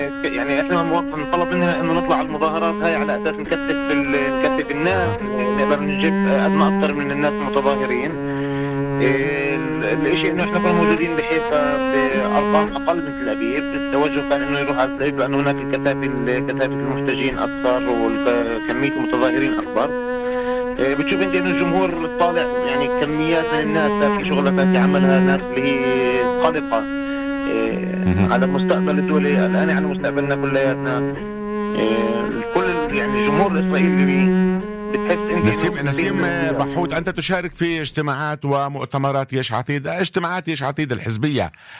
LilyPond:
\new Staff \with { instrumentName = "cello" } { \time 4/4 \tempo 4 = 52 cis'4 c'4 gis4 cis'8 c'8 | ais8 gis8 g4 gis4 cis4 | dis4 gis8 ais8 c'8 gis8 cis'4~ | cis'4 cis2 cis'4 |
dis'4 b4 cis'4 b4 | ais8 gis8 fis4 b4 cis'4 | fis2 cis4 gis4 | ais8 gis8 fis4 gis4 cis4 | }